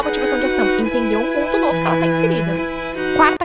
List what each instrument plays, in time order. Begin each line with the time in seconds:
0.00 cello D#4, viola G#4, violin B4 F#5
0.40 viola F#4
0.82 viola E4, violin G#5
0.89 cello E4
1.71 cello E3
2.57 cello E4
2.94 cello D#4, viola F#4, violin F#5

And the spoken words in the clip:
a motivação de ação? Entender o mundo novo que ela tá inserida. Quarta